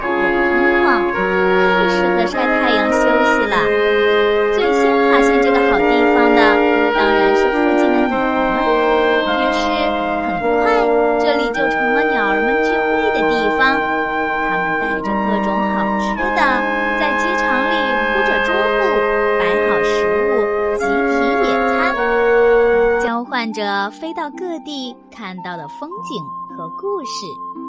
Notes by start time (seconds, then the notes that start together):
0.00 C#3 F4 G#4 C#5
1.13 F#3 F#4 A#4
1.73 F4
2.31 C4 D#4 G#4 D#5
2.90 A#4
3.47 G#3 G#4 C5
4.60 C#4 C#5 F5
5.45 C5
5.77 D4 A#4
6.94 D#4 G4 G5
7.52 D4 F4
8.09 C4 D#4 C5
8.64 A#3
9.25 G#3 F5
10.39 A#3 D4 A#4
11.50 D#3 D#4 G5
15.02 G3 A#5
16.16 G#3 C5 G#5
18.47 G#4 D#5
20.79 C#4 C#5 F5
21.37 C4
21.93 A#3 A#4 F#5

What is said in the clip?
又空旷，太适合晒太阳休息了。最先发现这个好地方的，当然是附近的鸟儿们。于是，很快这里就成了鸟儿们聚会的地方。它们带着各种好吃的，在机场里铺着桌布，摆好食物，集体野餐。交换着飞到各地看到的风景和故事，